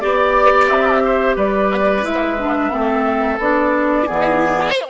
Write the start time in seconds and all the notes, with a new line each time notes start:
0.00 B3 G4 D5
0.68 C4 E5
1.04 C5
1.36 G3 B4 D5
2.03 G#3 E4 E5
2.39 D4
2.71 A3 C4 A4
3.38 B3 D4 D5
4.05 E3 B3 G#4